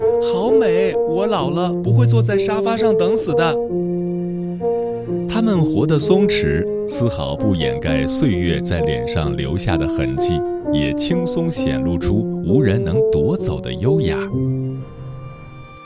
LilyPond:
\new Staff \with { instrumentName = "tuba" } { \time 4/4 \tempo 4 = 130 ais4 a4 ais4 f4 | ais,4 g4 a4 ais4 | f2 ais4 f4 | dis4 gis2 cis'4 |
c'8 ais8 c'4 f4 ais4 | f4 e'4 f'4 d'4 | b4 c'4 f4 g4 | a4 fis4 g4 c4 | }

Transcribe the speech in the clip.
：“好美！我老了不会坐在沙发上等死的。”他们活得松弛，丝毫不掩盖岁月在脸上留下的痕迹，也轻松显露出无人能夺走的优雅。